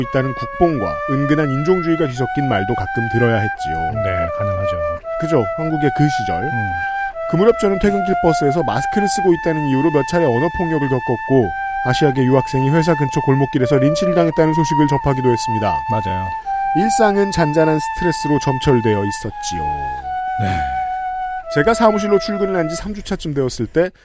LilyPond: \new Staff \with { instrumentName = "flute" } { \time 4/4 \tempo 4 = 84 cis''4 d''4 e''4 fis''4 | g''4 fis''8 e''8 d''4 e''4 | fis''4 g''4 e''4 f''4 | g''4 a''2. |
g''4 a''2 d''4 | ais''4 a''2 g''4 | a''2. gis''4 | fis''2 e''2 | }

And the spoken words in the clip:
있다는 국뽕과 은근한 인종주의가 뒤섞인 말도 가끔 들어야 했지요. 네, 가능하죠. 그죠? 한국의 그 시절. 음. 그 무렵 저는 퇴근길 버스에서 마스크를 쓰고 있다는 이유로 몇 차례 언어 폭력을 겪었고 아시아계 유학생이 회사 근처 골목길에서 린치를 당했다는 소식을 접하기도 했습니다. 맞아요. 일상은 잔잔한 스트레스로 점철되어 있었지요. 네. 제가 사무실로 출근을 한지 3주차쯤 되었을 때